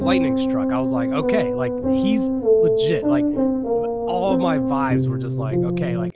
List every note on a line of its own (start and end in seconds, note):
0.00 1.21 C4
1.21 1.82 B3
1.82 2.42 C4
2.42 3.02 A3
3.02 3.33 D4
3.35 3.64 C4
3.64 4.25 A#3
4.28 4.89 C4
4.89 5.50 C3
5.51 6.10 F3